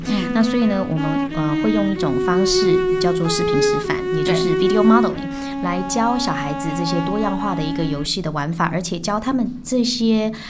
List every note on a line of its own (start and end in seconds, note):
0.05 0.96 B3
0.96 1.28 C#4
1.30 1.95 D#4
1.95 3.24 F#4
3.24 3.83 G#4
3.83 5.12 F#4
5.15 8.05 C#4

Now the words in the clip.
嗯。那所以呢，我们呃会用一种方式叫做视频示范，也就是 video modeling，来教小孩子这些多样化的一个游戏的玩法，而且教他们这些